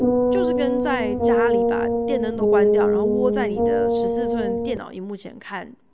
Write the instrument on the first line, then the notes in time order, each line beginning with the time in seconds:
tuba
0.00 B3
1.19 A#3
2.37 G#3
3.56 A#3